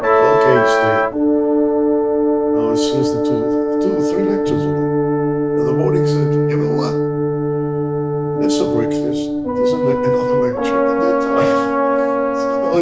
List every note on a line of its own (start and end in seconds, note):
0.00 1.11 A3
0.00 1.12 E4
0.00 1.11 C#5
0.00 0.54 A5
0.54 1.09 G5
1.09 4.44 D4
1.09 10.56 D4
1.09 9.45 A4
1.09 12.76 F#5
4.47 8.35 D3
8.35 9.44 D4
9.44 10.55 B3
9.44 10.52 B4
10.52 12.76 A#3
10.52 12.76 C#4
10.52 12.74 C#5